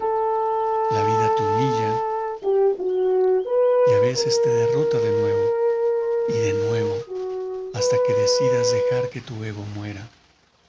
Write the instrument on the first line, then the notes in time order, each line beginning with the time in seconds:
horn
0.00 A4
2.42 G4
2.78 F#4
3.45 B4
4.14 A#4
7.07 F#4
7.75 B4